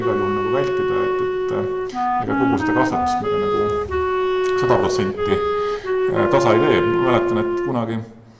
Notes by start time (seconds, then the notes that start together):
0.00 F#4
1.92 B3
2.26 C#4
2.58 D#4
2.90 B3
3.22 G#4
3.88 F#4
5.13 G#4
5.83 F#4
6.13 F4